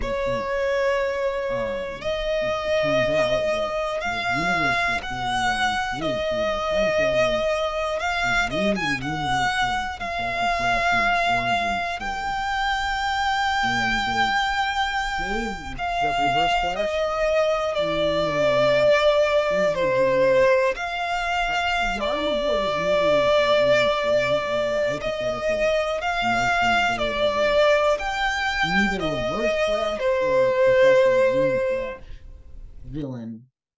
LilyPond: \new Staff \with { instrumentName = "violin" } { \time 4/4 \tempo 4 = 60 cis''2 dis''2 | f''4 fis''4 dis''2 | f''8 dis''16 gis''16 fis''4 f''2 | g''2.~ g''8. f''16~ |
f''8. dis''4 d''2 c''16~ | c''8. f''4~ f''16 d''2~ | d''4 dis''4 f''4 d''4 | g''4 dis''4 c''2 | }